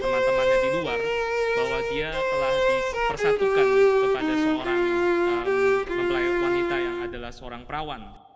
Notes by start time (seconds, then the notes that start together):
0.00 C5
0.84 A#4
2.12 C5
2.93 A#4
3.18 G#4
3.39 G4
4.18 D#4
4.64 F4
5.44 G4
5.88 F4